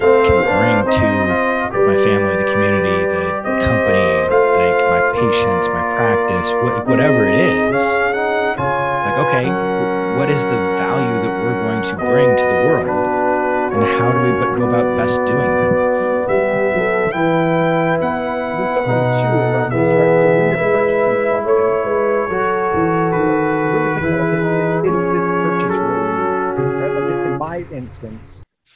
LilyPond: <<
  \new Staff \with { instrumentName = "trumpet" } { \time 4/4 \tempo 4 = 70 f''4 dis''4 d''2 | dis''4 f''4 d''2 | dis''4 f''8 fis''8 gis''4 fis''4~ | fis''2 dis''4 b'4 |
cis''4 d''2 e''4 | g''4 fis''2 e''4~ | e''4 cis''2 b'4~ | b'4 cis''4 a'4 gis'4 | }
  \new Staff \with { instrumentName = "horn" } { \time 4/4 c''2 b'2 | c''2 ais'2 | gis'2 cis''8 b'8 ais'4~ | ais'2 fis'2~ |
fis'2. g'8 a'8 | b'2~ b'8 a'8 gis'4 | b'4 cis''8 b'8 a'2 | gis'2~ gis'8 fis'4 f'8 | }
  \new Staff \with { instrumentName = "trombone" } { \time 4/4 c'8 d'8 dis'8 f'8 g'2~ | g'4 f'2. | dis'4 cis'8 dis'8 f'4 cis'4~ | cis'2 b4 d'4 |
cis'4 b2. | e'2 dis'4 b4 | e'2 fis'2 | e'8 dis'8 cis'2. | }
  \new Staff \with { instrumentName = "tuba" } { \time 4/4 a8 b8 c'4 g2 | c'8 ais8 a4 ais2 | c'4 cis'4 cis4 fis4~ | fis2 b2 |
ais4 b2 g8 fis8 | e4 b4 b,4 e4 | gis4 a8 gis8 fis8 e8 dis4 | e4 f4 fis4 cis4 | }
>>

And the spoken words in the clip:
can bring to my family, the community, the company, like my patients, my practice, wh- whatever it is, like, okay, w- what is the value that we're going to bring to the world? And how do we go about best doing that? And then step number two around this, right? So when you're purchasing something, you know, really think about okay, is this purchase really needed? Right? Like in my instance,